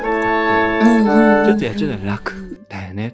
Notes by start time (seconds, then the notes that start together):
0.00 A3 E4 C#5 A5
1.03 D3 D4 A4 F#5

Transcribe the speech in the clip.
とかって。ちょっとやっちゃったら楽だよね。